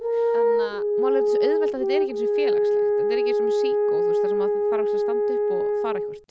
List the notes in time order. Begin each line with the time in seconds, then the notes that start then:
0.00 A#4
0.71 G#4
1.77 G4
2.08 G#4